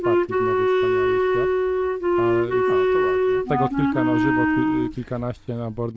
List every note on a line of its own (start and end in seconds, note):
0.00 0.24 F4
0.28 1.99 F#4
1.99 2.47 F4
2.47 3.44 F#4
3.44 3.69 B3
3.70 3.92 C#4
3.92 4.90 D#4